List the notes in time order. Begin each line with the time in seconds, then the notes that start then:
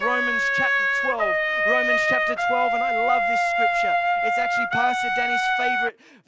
0.00 C#5
1.18 D#5
2.36 F5
4.71 F#5